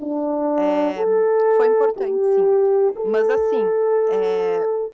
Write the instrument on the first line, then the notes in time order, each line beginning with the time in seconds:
horn
0.00 D4
0.96 A4
1.96 G4
2.96 A4